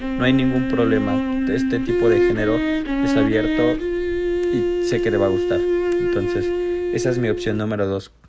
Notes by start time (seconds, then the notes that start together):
0.00 C4
1.87 F4
2.37 D#4
2.86 C#4
3.31 D#4
3.79 F4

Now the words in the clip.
no hay ningún problema. Este tipo de género es abierto y sé que te va a gustar. Entonces, esa es mi opción número dos,